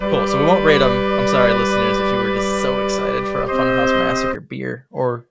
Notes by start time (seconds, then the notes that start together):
0.00 G3 G4 B4 D5
3.46 C4 C5 D#5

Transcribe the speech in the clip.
Cool. So we won't rate them. I'm sorry, listeners, if you were just so excited for a Funhouse Massacre beer or